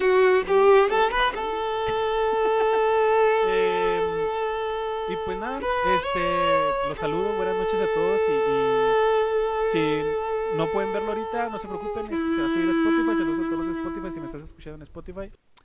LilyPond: \new Staff \with { instrumentName = "violin" } { \time 4/4 \tempo 4 = 134 fis'4 g'4 a'8 b'8 a'4~ | a'1~ | a'1~ | a'8 b'4 cis''2 a'8~ |
a'1~ | a'1~ | a'2 gis'4 e'4~ | e'1 | }